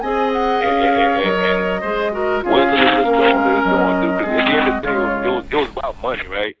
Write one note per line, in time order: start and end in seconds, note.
0.00 0.62 C4
0.00 1.20 G#4
0.00 0.92 D#5
0.00 0.30 G#5
0.32 0.61 F#5
0.61 1.22 C#4
0.61 1.21 F5
0.93 1.81 C#5
1.20 1.82 F#3
1.20 1.80 A#4
1.20 2.42 D#5
1.81 2.42 G#3
1.81 2.12 G#4
1.81 2.11 C5
2.12 2.41 F#4
2.12 2.44 A#4
2.41 2.74 C#4
2.41 2.71 F4
2.41 3.03 G#4
2.41 3.63 F5
2.72 3.04 C4
2.72 3.02 D#4
3.02 3.32 A#3
3.02 4.22 C#4
3.02 4.22 A#4
3.32 3.62 G#3
3.64 4.24 F#3
3.64 4.82 D#5
4.22 4.81 G#3
4.22 4.81 C4
4.22 4.50 G#4
4.50 4.80 F#4
4.81 5.41 C#3
4.81 5.41 G#3
4.81 5.44 F4
4.81 5.42 C#5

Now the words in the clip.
and, and, and, and whether the little storm they was going through, because at the end of the day, it was, it was, it was about money, right?